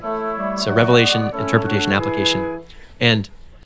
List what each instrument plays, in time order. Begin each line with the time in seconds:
0.00 clarinet A3, bassoon A3, oboe E4, flute C#5
0.37 bassoon G3
0.66 bassoon F#3, oboe F#4, flute D5
0.96 bassoon G#3, clarinet B3
1.31 bassoon A3, clarinet C#4, oboe E4, flute C#5
1.64 clarinet D4, oboe F#4
1.95 bassoon E3, clarinet E4, oboe G#4, flute B4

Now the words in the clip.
Yes. Yeah. So revelation, interpretation, application, and